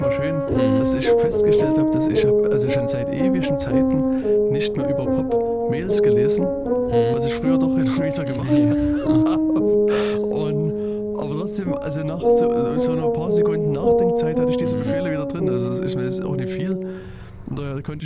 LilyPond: \new Staff \with { instrumentName = "tuba" } { \time 4/4 \tempo 4 = 113 cis'4 c'4 ais8 gis8 dis'4 | gis4 cis'4 c'8 cis'8 c'4 | gis4 cis'8 c'8 ais4 gis4 | cis'8 b8 ais4 c'4 cis'4 |
d'4 dis'4 gis2~ | gis2 cis'4 ais4 | b8 ais8 gis4 ais4 b4 | cis'4 fis2. | }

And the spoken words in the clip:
mal schön, mhm. dass ich festgestellt habe, dass ich habe also schon seit ewigen Zeiten nicht mehr über Pop Mails gelesen, mhm. was ich früher doch wieder gemacht ja. habe. Und aber trotzdem, also nach so, so ein paar Sekunden Nachdenkzeit hatte ich diese mhm. Befehle wieder drin. Also das ist, das ist auch nicht viel. Und da konnte